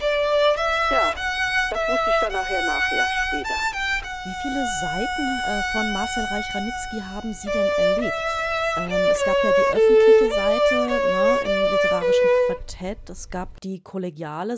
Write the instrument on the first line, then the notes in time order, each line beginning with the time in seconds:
violin
0.00 D5
0.57 E5
1.16 F#5
1.74 E5
2.29 F#5
3.44 A5
3.73 G5
4.03 F#5
7.46 D5
8.01 E5
8.90 D5
9.17 C#5
9.74 A4
10.30 D5
10.88 C#5
11.45 D5
12.01 B4